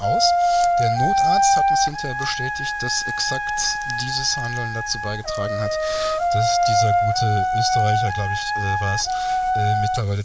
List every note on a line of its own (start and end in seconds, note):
0.00 0.94 F5
0.94 1.89 G5
1.91 5.24 G#5
5.24 6.19 D#5
6.19 7.13 F5
7.13 8.06 F#5
8.06 9.02 G#5
9.04 9.99 F#5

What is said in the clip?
aus. Der Notarzt hat uns hinterher bestätigt, dass exakt dieses Handeln dazu beigetragen hat, dass dieser gute Österreicher, glaube ich, äh, war es, äh, mittlerweile